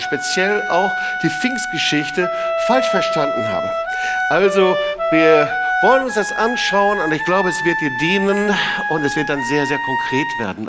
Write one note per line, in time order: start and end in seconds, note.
0.00 2.20 F#5
2.20 3.85 E5
3.85 4.40 F#5
4.41 4.96 D5
4.97 5.48 E5
5.48 6.03 F#5
6.07 7.17 G#5
7.17 8.27 A5
8.28 9.36 G#5
9.36 10.44 A#5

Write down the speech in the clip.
speziell auch die Pfingstgeschichte falsch verstanden habe. Also wir wollen uns das anschauen und ich glaube, es wird dir dienen und es wird dann sehr, sehr konkret werden